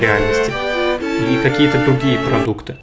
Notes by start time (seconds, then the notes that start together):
0.00 A3 A4 C5 E5
0.14 F#5
0.48 B3 G4 D5 G5
0.73 F4
0.98 C#4 E4 A4 A5
1.25 G5
1.44 D4 F5
1.98 A3 C#4 E5
2.25 G4